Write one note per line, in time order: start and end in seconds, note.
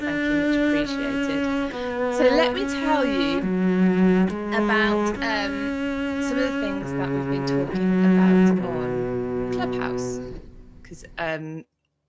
0.00 0.85 D4
0.85 1.70 C#4
1.71 2.56 B3
2.56 3.42 C#4
3.42 4.27 F#3
4.29 5.15 G#3
5.15 6.81 C#4
6.81 7.67 C#3
7.73 8.59 F#3
8.59 10.31 B2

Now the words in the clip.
Thank you, much appreciated. So let me tell you about um, some of the things that we've been talking about on Clubhouse, because um,